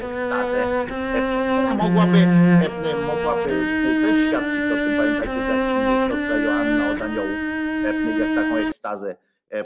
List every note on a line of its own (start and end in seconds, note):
0.00 0.87 B3
0.89 1.76 C4
1.80 2.65 F3
2.65 3.49 A#3
3.49 4.35 D#4
4.35 5.22 D4
5.25 6.10 C4
6.10 6.97 D4
6.99 8.72 D#4